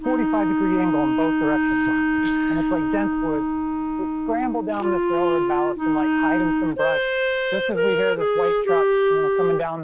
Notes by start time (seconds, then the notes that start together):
0.00 D#4
4.79 F4
5.76 D#4
6.76 C5
7.74 A#4
8.17 G#4
8.64 G4